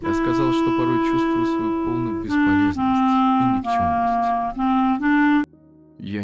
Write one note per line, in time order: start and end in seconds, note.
0.01 2.27 E4
2.27 2.73 D4
2.74 3.62 C4
3.62 4.53 A#3
4.55 4.99 C4
4.99 5.44 D4